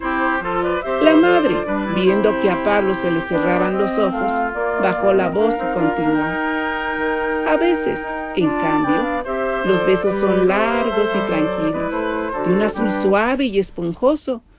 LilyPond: <<
  \new Staff \with { instrumentName = "flute" } { \time 4/4 \tempo 4 = 146 c''4. d''8 e''4 d''4~ | d''4 c''2. | d''4 dis''4 f''4 d''4~ | d''8 dis''8 f''2 g''4~ |
g''1~ | g''8 a''4 g''8 f''8 e''4 d''8~ | d''4. e''2 d''8~ | d''4 c''2 b'4 | }
  \new Staff \with { instrumentName = "oboe" } { \time 4/4 g'4 a'8 b'8 c''2 | b'4 g'2.~ | g'2 f'2~ | f'4 ais'2.~ |
ais'1~ | ais'8 d''2 c''4.~ | c''8 b'4 c''2~ c''8~ | c''8 b'4. a'4 g'4 | }
  \new Staff \with { instrumentName = "clarinet" } { \time 4/4 e'4 f'4 g'4 a'8 f'8 | d'8 e'16 f'16 e'2. | d'4 c'2 ais8 a8 | ais8 c'8 d'8 dis'8 f'8 d'8 dis'4~ |
dis'1~ | dis'8 f'4 d'4 g'4 a'8~ | a'8 g'2 a'4.~ | a'8 e'4. fis'4 d'4 | }
  \new Staff \with { instrumentName = "bassoon" } { \time 4/4 c'4 f4 c'8 e8 f8 d8 | g4 c2. | b4 c'4 a4 ais4 | ais,4 ais8 c'8 d'8 ais8 dis'4~ |
dis'4 dis2~ dis8 dis'8~ | dis'8 d'4 b4 c'4 f8~ | f8 g4 c'8 b8 a8 g8 fis8~ | fis8 gis8 a4 d4 g4 | }
>>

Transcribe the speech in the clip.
La madre, viendo que a Pablo se le cerraban los ojos, bajó la voz y continuó. A veces, en cambio, los besos son largos y tranquilos, de un azul suave y esponjoso,